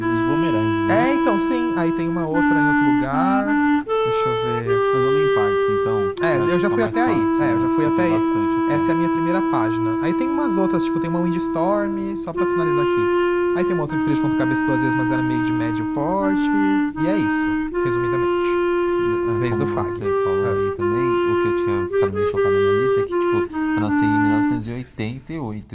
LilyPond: \new Staff \with { instrumentName = "clarinet" } { \time 4/4 \tempo 4 = 78 e'2. d'4 | c'8 d'8 a'4 g'2 | f'4 e'2.~ | e'1 |
f'2 dis'2~ | dis'4 d'4 dis'4 f'4~ | f'2 g'4 f'4~ | f'8 g'16 gis'16 g'4 f'8 dis'8 d'4 | }